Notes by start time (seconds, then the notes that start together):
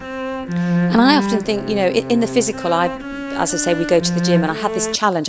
0.00 C4
0.47 F3
0.95 G3
1.44 C3
2.52 C4
3.00 C#4
3.48 D4
3.99 F3
4.47 A3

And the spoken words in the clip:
And I often think, you know, in the physical, I, as I say, we go to the gym, and I had this challenge.